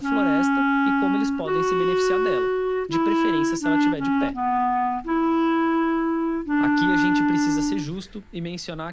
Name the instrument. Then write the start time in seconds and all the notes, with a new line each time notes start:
clarinet
0.00 C#4
1.44 F#4
2.88 E4
3.59 D4
3.95 C#4
4.32 B3
5.04 E4
6.44 D4